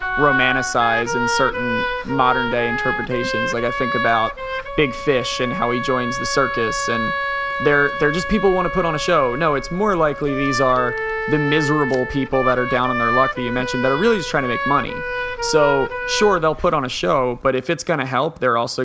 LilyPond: \new Staff \with { instrumentName = "oboe" } { \time 4/4 \tempo 4 = 117 fis'4. gis'8 ais'4 b'4 | ais'4 gis'4 c''4 cis''4~ | cis''8 c''8 cis''2.~ | cis''1~ |
cis''1 | d''4 a'2. | d''8 cis''8 d''4 b'2 | cis''4 b'4 ais'4 b'4 | }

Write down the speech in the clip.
romanticize in certain modern day interpretations. Like I think about Big Fish and how he joins the circus and they're they're just people want to put on a show. No, it's more likely these are the miserable people that are down on their luck that you mentioned that are really just trying to make money. So, sure, they'll put on a show, but if it's going to help, they're also